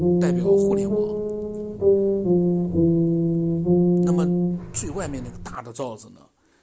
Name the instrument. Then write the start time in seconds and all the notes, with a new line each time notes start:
tuba
0.00 F3
0.43 G3
0.88 G#3
1.80 G3
2.24 F3
2.74 E3
3.64 F3